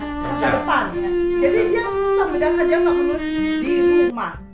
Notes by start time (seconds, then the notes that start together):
0.00 D4
0.92 F4
1.83 G4
2.30 F4
3.17 D#4
3.66 F4